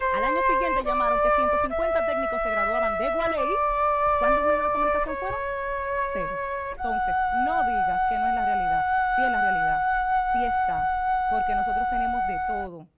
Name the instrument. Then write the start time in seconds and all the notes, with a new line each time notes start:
flute
0.00 C5
0.84 D5
1.69 E5
3.36 D5
5.07 C#5
6.76 F#5